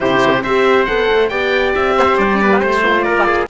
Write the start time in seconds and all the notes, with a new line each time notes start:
0.00 C3 E4 G4 C5
0.43 C4 G4 C5 E5
0.85 B3 A4 F#5
1.11 A3
1.28 B3 G4 D5 G5
1.74 C4 E5
1.97 C5
2.17 G3 D5
2.41 B4
2.59 A3 C5
2.82 F4
3.01 A#3 A#4 D5
3.26 G#4